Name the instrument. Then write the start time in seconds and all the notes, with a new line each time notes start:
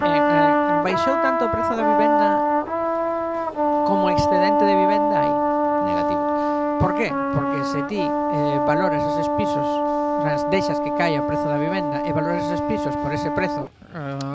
trombone
0.00 D4
0.89 E4
1.77 D4
2.65 E4
3.53 D4
7.06 C#4
7.93 D4